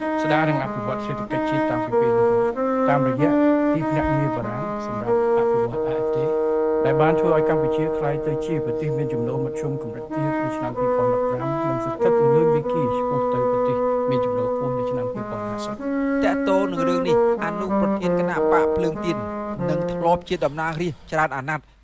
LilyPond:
\new Staff \with { instrumentName = "bassoon" } { \time 4/4 \tempo 4 = 95 dis'4 gis4 dis'4 ais4 | c'4 d'4 dis'4 gis4 | ais4 dis2.~ | dis1 |
dis'4 b4 e'4 ais4 | b1 | gis4 cis'4. c'8 ais8 gis8 | g8 f8 dis4 gis4 f4 | }